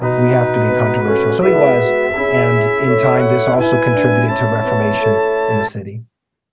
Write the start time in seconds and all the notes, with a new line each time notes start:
0.00 B2 D#4 F#4 B4
0.69 B3
1.05 A3 C#4
1.40 G#3 B3 E4 E5
1.82 F#4
2.14 C#4 E4 G#4
2.84 A3 C#5
3.19 F#5
3.55 E4 B4 G#5
3.94 D4
4.28 C#4 C#5 A5
4.64 B3
5.00 A3